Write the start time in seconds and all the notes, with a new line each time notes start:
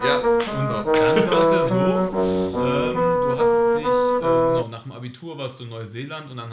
0.00 B3
0.22 A#3
0.46 G#3
0.84 D#3
1.29 E3
1.69 F#3
2.11 F#2
2.52 B2
2.94 B3
3.37 A#3
3.82 B3
4.20 E3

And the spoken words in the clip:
Ja, Und so. dann war es ja so, ähm, du hattest dich, äh, genau, nach dem Abitur warst du in Neuseeland und dann